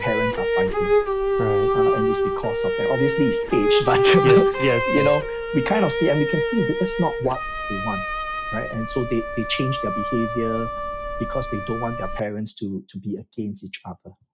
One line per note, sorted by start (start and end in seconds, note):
0.00 0.35 B4
0.36 0.71 A#4
0.72 1.05 G#4
1.05 2.43 G4
2.43 3.48 A#4
3.50 3.85 G#4
3.85 4.53 G4
4.53 5.21 C5
5.21 7.30 A#4
7.33 8.72 D#5
8.72 12.19 D5